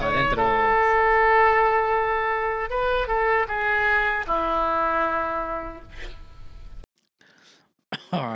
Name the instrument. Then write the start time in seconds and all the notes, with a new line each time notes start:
oboe
0.00 C#5
0.36 A4
2.70 B4
3.07 A4
3.47 G#4
4.26 E4